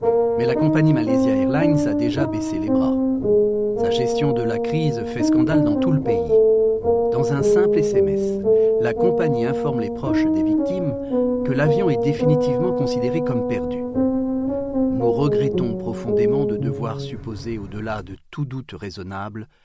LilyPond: \new Staff \with { instrumentName = "tuba" } { \time 4/4 \tempo 4 = 112 ais4 dis'4 c'4 d'4 | dis'4 c'4 gis4 ais4~ | ais4.~ ais16 dis'8 d'8 c'8 ais8 a16~ | a8. ais4 gis4 g4 a16~ |
a8. ais2 dis'4 cis'16~ | cis'8. b4 ais4 b4~ b16~ | b2 c'4 cis'8 c'8 | ais8 gis8 fis4 gis4 cis4 | }